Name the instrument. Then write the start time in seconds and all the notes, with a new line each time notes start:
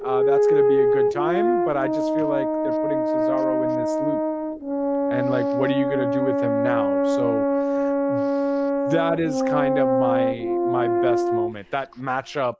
horn
0.00 G#4
1.14 F4
1.71 D#4
4.59 C#4
9.22 C4
10.38 F4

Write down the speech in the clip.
Uh, that's going to be a good time, but I just feel like they're putting Cesaro in this loop. And like, what are you going to do with him now? So that is kind of my my best moment. That matchup